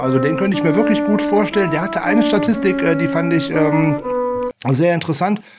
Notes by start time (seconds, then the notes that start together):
0.00 C4
0.51 D4
1.51 E4
2.04 D4
2.50 C#4
3.51 D4
4.01 B3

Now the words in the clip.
Also den könnte ich mir wirklich gut vorstellen. Der hatte eine Statistik, äh, die fand ich ähm, sehr interessant.